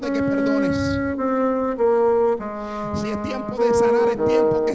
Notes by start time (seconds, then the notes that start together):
0.00 C#4
1.17 C4
1.77 A#3
2.38 G#3
3.56 A#3
4.16 D#3